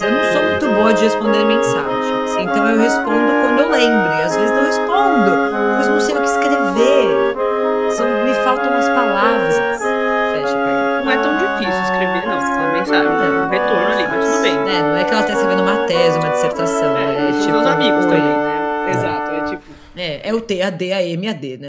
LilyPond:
<<
  \new Staff \with { instrumentName = "clarinet" } { \time 4/4 \tempo 4 = 98 dis''4 c''4 cis''4 dis''4 | f''8 fis''8 gis''4 fis''4 gis''4 | f''4 fis''4 f''4 dis''8 cis''8 | dis''2 f''4 g''4 |
gis''4 f''4 fis''4 a''4 | gis''4 fis''4 gis''2 | fis''2 d''4 e''4 | fis''1 | }
  \new Staff \with { instrumentName = "clarinet" } { \time 4/4 c''4 gis'2.~ | gis'4 ais'2 gis'4~ | gis'2. g'4 | gis'4 c''4 cis''2 |
dis''4 cis''2.~ | cis''8 b'8 a'4 d''4 a'4~ | a'8 b'8 cis''4 b'4 a'4~ | a'1 | }
  \new Staff \with { instrumentName = "trombone" } { \time 4/4 gis'4 dis'4 cis'4 dis'4 | cis'8 dis'8 f'4 dis'2 | cis'4 gis4 cis'2 | c'8 dis'8 gis'2 ais'4 |
gis'2 cis'4 fis'4 | f'4 fis'2 e'4 | d'4 cis'4 fis'4 e'4 | d'1 | }
  \new Staff \with { instrumentName = "bassoon" } { \time 4/4 gis2 ais4 c'4 | cis'4 d'4 dis'4 c'4 | cis'4 c'4 cis'4 ais4 | c'4 gis4 cis'4 c'8 ais8 |
c'4 cis'4 a8 gis8 fis4 | cis'4 d'8 cis'8 b4 cis'4 | d'4 ais4 b4 cis'4 | d'1 | }
>>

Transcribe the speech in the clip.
Eu não sou muito boa de responder mensagens. Então eu respondo quando eu lembre. Às vezes não respondo, pois não sei o que escrever. São, me faltam as palavras. Fecha parênteses. Não é tão difícil escrever, não. Uma mensagem, um, Não, um é retorno bem ali, mas fácil. tudo bem. Né, Não é que ela tá escrevendo uma tese, uma dissertação. É, e são tipo, seus amigos oi. também, né? Exato, é tipo. É, é o T, a D, a M a D, né?